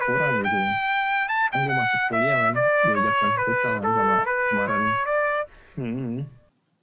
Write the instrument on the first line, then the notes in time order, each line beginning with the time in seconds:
trumpet
0.00 B4
0.44 G5
1.28 A5
1.52 G5
1.69 F#5
2.12 E5
2.54 D5
2.94 C#5
3.37 B4
3.83 A4
4.25 B4
4.67 C#5
5.05 D5